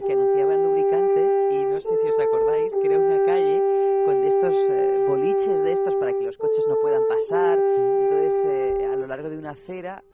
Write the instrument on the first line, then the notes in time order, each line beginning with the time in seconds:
horn
0.00 G4
1.85 A4
2.71 G4
6.39 A4
7.28 G4